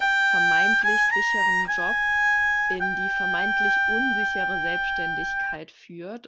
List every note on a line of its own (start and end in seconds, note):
0.00 0.83 G5
0.83 1.10 G#5
1.11 1.66 A#5
1.66 2.77 G#5
2.79 5.56 G5